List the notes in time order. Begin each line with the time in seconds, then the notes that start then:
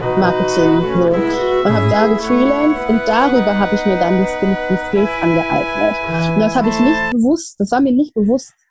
0.00 B2 D#4 F#4 B4
0.55 B3
0.81 A3 C#4
1.12 G#3 B3 E4 E5
1.37 F#4
1.67 C#4 E4 G#4
1.91 B3
2.19 A3 C#5 F#5
2.73 B3 B4
3.34 D#4
4.93 E4 G#5
6.07 E3
6.62 A3 C5 A5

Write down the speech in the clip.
Marketing so und mhm. habe da gefreelanced und darüber habe ich mir dann die Skills, die Skills angeeignet. Und das habe ich nicht bewusst, das war mir nicht bewusst,